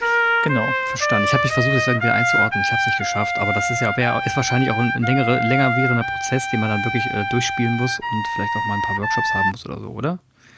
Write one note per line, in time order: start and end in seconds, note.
0.00 0.49 A#4
0.49 0.99 C5
1.00 1.49 D5
1.49 1.99 D#5
2.00 2.50 F5
2.51 2.99 G5
2.99 3.99 F5
4.00 5.00 G5
5.01 6.00 F5
6.00 8.00 G5
8.01 9.01 A#5
9.01 9.51 A5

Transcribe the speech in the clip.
Genau. Verstanden. Ich habe mich versucht, das irgendwie einzuordnen. Ich habe es nicht geschafft, aber das ist ja wär, ist wahrscheinlich auch ein, ein längere, länger währender Prozess, den man dann wirklich äh, durchspielen muss und vielleicht auch mal ein paar Workshops haben muss oder so, oder?